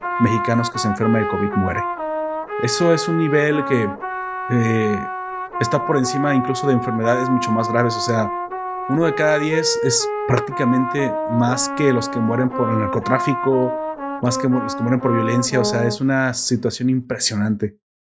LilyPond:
\new Staff \with { instrumentName = "trombone" } { \time 4/4 \tempo 4 = 120 f'4. fis'8 gis'4 fis'8 f'8 | dis'4 gis'2 cis'4 | fis'2. f'4 | fis'2 f'2~ |
f'4 fis'4 gis'4 ais'4 | gis'4 f'4 dis'4 cis'4~ | cis'4 c'4 f'4 dis'4 | cis'8 c'8 cis'4 c'4 gis4 | }